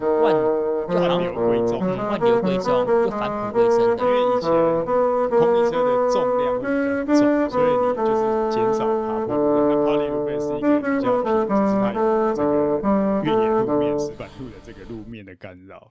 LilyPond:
\new Staff \with { instrumentName = "bassoon" } { \time 4/4 \tempo 4 = 136 dis2 f4 ais,4 | fis8 gis8 ais8 fis8 b8 ais8 gis4 | ais4 b4 e4 b4 | ais4 b2 cis'4 |
d'4 b4 a2~ | a4 d2. | d'8 cis'8 b8 a8 g4 a4 | d4 g4 a4 d4 | }